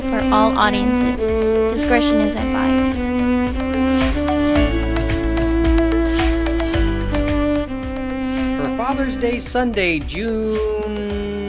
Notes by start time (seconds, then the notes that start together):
0.00 C4
0.62 B3
1.18 A3
1.76 D4
2.39 C4
2.94 B3
3.53 C4
4.14 D4
4.71 E4
7.10 D4
7.67 C4